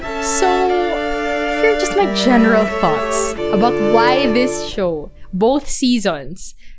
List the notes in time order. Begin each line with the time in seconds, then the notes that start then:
0.00 C#4 A4 E5 A5
0.68 D4 D5 F5
2.00 G3 A#4 E5
2.68 A3 A4 C#5
2.99 G4
3.36 D3 F4 A4 D5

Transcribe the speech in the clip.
so here are just my general thoughts about why this show, both seasons,